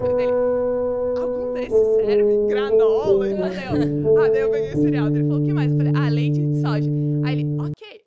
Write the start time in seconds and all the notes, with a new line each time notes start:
0.00 B3
1.70 A3
2.02 G#3
2.68 A3
3.05 G3
3.36 F#3
3.70 D3
4.03 A3
4.73 D3